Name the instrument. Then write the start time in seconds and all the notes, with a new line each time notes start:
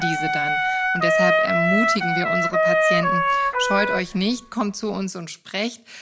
trumpet
0.00 F#5
1.00 D#5
1.46 E5
2.00 F#5
2.25 E5
2.52 D#5
3.02 C#5
3.53 B4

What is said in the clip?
diese dann. Und deshalb ermutigen wir unsere Patienten, scheut euch nicht, kommt zu uns und sprecht